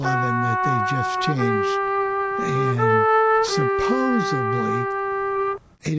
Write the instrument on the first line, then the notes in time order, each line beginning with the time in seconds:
trombone
0.03 F#4
1.37 G4
2.77 A4
3.48 G4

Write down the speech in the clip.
oven that they've just changed. And supposedly it